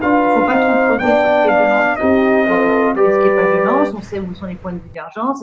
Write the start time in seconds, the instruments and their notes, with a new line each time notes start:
0.00 tuba D4, trombone F4, horn B4, trumpet F5
0.49 tuba C4, trombone D#4, horn C5
0.99 tuba B3, trombone D4, horn D5, trumpet G5
1.48 trumpet F5
1.96 tuba C4, trombone D#4, horn G4, trumpet D#5
2.46 trombone F4, horn A4
2.95 tuba G3, trombone G4, horn B4, trumpet D5